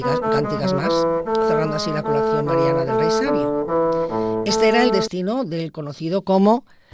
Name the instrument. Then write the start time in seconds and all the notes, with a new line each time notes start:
bassoon
0.01 B3
0.21 A3
0.42 G#3
0.61 F#3
0.81 E3
1.25 A3
1.63 G#3
2.03 A3
2.45 E3
2.86 A3
3.24 D3
3.66 E3
4.08 A2
4.46 A3